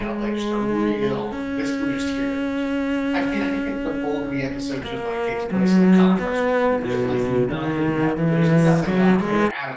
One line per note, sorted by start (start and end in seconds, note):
0.00 1.31 G#3
1.31 4.81 C#4
4.83 5.50 A#3
5.51 6.18 F#3
6.19 6.82 B3
6.82 7.48 B2
7.50 8.17 D#3
8.17 8.83 E3
8.86 9.19 F#3
9.19 9.51 G#3